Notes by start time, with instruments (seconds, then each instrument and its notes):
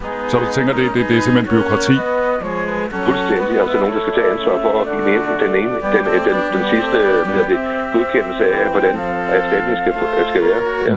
0.00 bassoon G#3, cello B3, oboe D#4, flute G#4
0.70 cello C#4, flute A#4
0.95 cello D#4, oboe G#4, flute B4
1.45 bassoon A#3, cello C#4, oboe F#4, flute C#5
1.92 cello B3, bassoon B3, flute D#5
2.39 bassoon F3, cello G#3, oboe G#4, flute C#5
2.65 flute B4
2.90 bassoon F#3, cello C#4, oboe F#4, flute A4
3.36 bassoon G#3, cello B3, flute B4
3.66 oboe E4
3.86 cello A3, bassoon A3, flute C#5
4.12 flute D5
4.35 bassoon C#3, flute E5
4.84 bassoon D3, oboe F#4, flute D5
5.80 bassoon G3, cello B3, oboe G4
6.04 bassoon A3, cello C4
6.29 bassoon B3, cello D4
6.50 bassoon G3, cello B3
6.76 bassoon A3, cello C4
7.01 bassoon B3, cello D4
7.24 bassoon G3, cello B3
7.48 bassoon C4, cello C4, flute E5
8.47 bassoon E3, flute G5
8.91 bassoon F3, oboe A4, flute F5
9.90 bassoon A3, cello F4, oboe C5
10.38 bassoon A#3, oboe A#4, flute C#5
10.66 cello F#4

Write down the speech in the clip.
Så du tænker, det, det, det er simpelthen byråkrati? Fuldstændig. Altså nogen, der skal tage ansvar for at give den, ene, den, den, den, den sidste hvad det, godkendelse af, hvordan erstatningen skal, skal være. Ja.